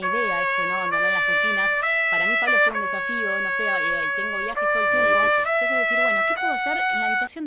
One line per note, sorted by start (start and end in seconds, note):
0.02 0.91 C#5
0.91 1.82 D5
1.82 2.47 E5
2.47 2.69 D5
2.73 4.55 C#5
4.55 5.45 D5
5.45 6.36 E5
6.36 7.27 F#5